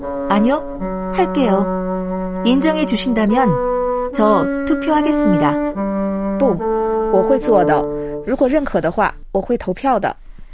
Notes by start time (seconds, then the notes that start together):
0.00 C#3
0.79 F#3
3.28 B3
4.11 C#4
4.97 D4
5.74 G3
6.58 A3
7.39 D3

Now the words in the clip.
아니요할게요。 인정해 주신다면 저 투표하겠습니다。 不，我会做的。如果认可的话，我会投票的。